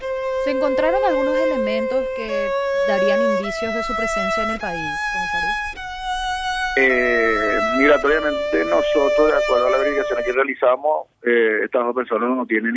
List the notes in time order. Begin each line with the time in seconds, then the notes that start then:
0.00 C5
2.28 C#5
3.43 E5
4.60 G#5
5.76 F#5
6.88 E5
8.06 D5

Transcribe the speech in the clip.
¿Se encontraron algunos elementos que darían indicios de su presencia en el país, comisario? Eh, migratoriamente nosotros, de acuerdo a la verificación que realizamos, eh, estas dos personas no tienen